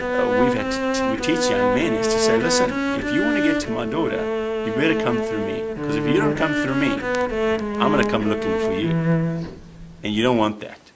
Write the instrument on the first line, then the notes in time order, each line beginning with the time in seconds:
cello
0.00 B3
0.56 C4
1.18 B3
1.82 A3
2.41 B3
2.69 C#4
3.02 D4
3.65 A3
5.76 D3
6.38 D4
6.68 C#4
7.00 B3
7.30 A3
7.59 G#3
8.24 A3
8.82 E3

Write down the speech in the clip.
uh, we've had to t- we teach young men is to say, listen, if you want to get to my daughter, you better come through me. Because if you don't come through me, I'm going to come looking for you. And you don't want that.